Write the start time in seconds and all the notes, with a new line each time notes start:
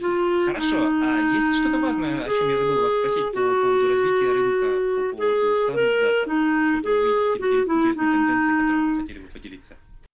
0.00 F4
0.55 D#4
2.25 G#4
3.33 F#4
5.17 G#4
5.72 A#4
6.26 D#4
6.82 G#4
7.38 F#4
7.65 E4
7.94 D#4